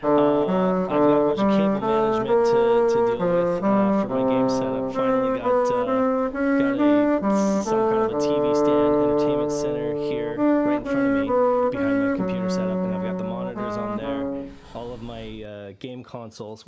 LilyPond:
\new Staff \with { instrumentName = "bassoon" } { \time 4/4 \tempo 4 = 133 d4 fis4 d4 g4 | a4 ais2 f4 | g4 c2 c'4 | b4 c'4 cis'4 d'4 |
g4 a4 d2~ | d2. d'4 | cis'4 b4 cis'4 fis4~ | fis2 gis4 cis4 | }